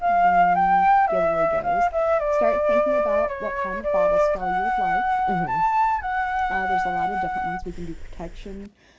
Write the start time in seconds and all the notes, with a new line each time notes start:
0.00 F5
0.55 G5
1.07 E5
1.62 F5
1.92 E5
2.19 D5
3.28 C#5
3.83 D5
4.39 F#5
5.47 A5
6.01 F#5